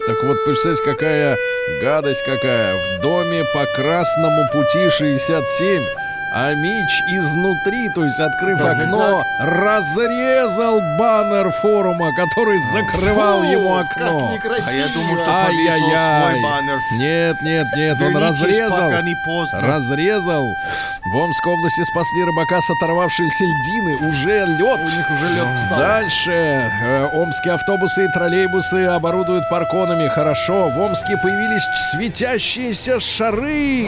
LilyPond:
\new Staff \with { instrumentName = "clarinet" } { \time 4/4 \tempo 4 = 60 a'4 b'4 cis''4 d''4 | e''8 d''8 cis''4 g''2 | fis''4 g''4 e''2 | a''4 g''2 a''4~ |
a''4 g''2.~ | g''4 a''4 ais''4 a''4 | g''2 a''4 fis''4~ | fis''4 e''2 fis''4 | }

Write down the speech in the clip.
Так вот, представьте, какая гадость какая. В доме по Красному пути 67. А Мич изнутри, то есть открыв Так, окно, разрезал баннер форума, который закрывал Фу, ему Как окно. некрасиво. А я думал, что повесил свой баннер. Нет, нет, нет, он разрезал. пока не поздно. Разрезал. В Омской области спасли рыбака с оторвавшейся льдины. Уже лед. У них уже лед встал. Дальше. Э, Омские автобусы и троллейбусы оборудуют парконами. Хорошо. В Омске появились светящиеся шары.